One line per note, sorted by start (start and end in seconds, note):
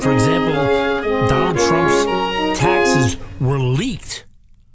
0.00 0.52 C4
0.00 0.50 D#4
0.00 1.31 G#4
0.00 0.52 D#5
0.50 1.02 C#4
0.50 1.03 C#4
0.50 1.01 F5
1.01 1.55 G#3
1.01 1.55 C4
1.01 1.53 D#5
1.32 1.54 F#4
1.54 1.81 A#3
1.54 2.32 C#4
1.54 2.05 F4
1.54 2.06 C#5
1.83 2.09 G#3
2.05 2.60 F#3
2.05 2.57 A#4
2.05 2.58 A#5
2.35 2.59 D#4
2.59 2.84 C#4
2.59 3.10 F4
2.59 3.10 G#4
2.59 3.11 G#5
2.84 3.10 C4